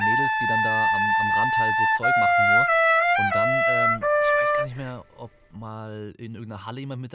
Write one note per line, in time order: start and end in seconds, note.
0.00 2.00 A5
2.02 2.68 F5
2.68 3.01 E5
3.01 3.15 F5
3.15 3.31 G5
3.31 3.98 E5
4.02 4.68 D5